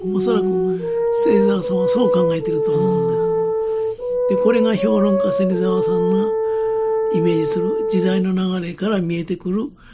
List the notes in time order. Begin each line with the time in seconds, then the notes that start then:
0.00 F#4
0.79 A#4
1.60 B4
2.39 A4
3.98 B4
4.74 C#5
5.50 A4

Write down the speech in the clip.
おそらく、芹沢さんはそう考えていると思うんです。で、これが評論家芹沢さんがイメージする時代の流れから見えてくる